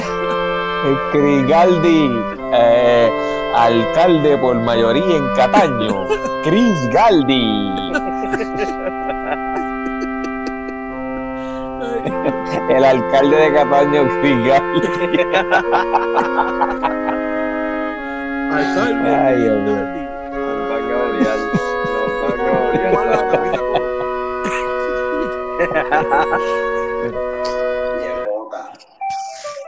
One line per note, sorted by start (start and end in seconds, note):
0.00 1.17 F3
0.00 1.16 A4
0.00 1.18 C5
0.00 2.36 D5
1.16 2.34 G3
1.16 7.04 G4
1.16 2.35 B4
2.34 2.93 C3
2.34 4.72 C5
2.34 4.73 E5
2.97 3.55 D3
3.56 4.13 E3
4.13 4.69 F3
4.69 5.87 G3
4.69 5.90 B4
4.69 5.90 D5
5.90 7.06 C3
5.90 7.08 C5
5.90 12.07 E5
7.06 10.88 C4
7.06 13.25 C4
7.06 12.08 G4
10.88 12.06 C3
12.07 15.61 F3
12.07 15.62 A4
12.07 15.60 C5
13.25 16.78 F4
15.60 16.21 A#3
15.60 16.79 A#4
15.60 16.78 C#5
16.21 17.94 C4
16.79 17.97 D#4
16.79 20.30 G#4
16.79 17.97 D#5
17.94 21.47 C#4
17.94 20.32 C#4
17.94 22.35 F5
20.30 22.37 G#4
20.30 23.54 C#5
21.50 22.36 B3
22.35 23.54 A#3
22.35 28.25 F#4
22.35 23.53 F#5
23.54 25.92 B3
23.54 25.91 B4
23.54 25.89 D#5
25.90 27.10 A#3
25.90 27.08 C#5
27.10 28.25 B3
27.10 28.25 B4
27.10 28.25 D#5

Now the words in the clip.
zúmbalo. Chris Galdi, eh, alcalde por mayoría en Cataño. Chris Galdi. El alcalde de Cataño, Chris Galdi. Alcalde Ay, Chris. Galdi para Nos van a odiar. Nos van a odiar. La cabeza. Y el J.